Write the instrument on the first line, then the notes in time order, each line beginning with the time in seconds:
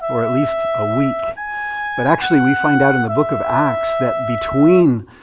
clarinet
0.00 E5
1.36 G#5
2.20 F#5
3.07 E5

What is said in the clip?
or at least a week. But actually, we find out in the book of Acts that between